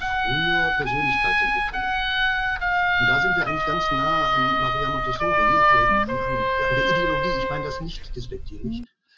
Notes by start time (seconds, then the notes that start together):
0.00 F#5
0.85 G#5
1.72 F#5
2.60 F5
3.45 D#5
5.19 D5
6.07 C5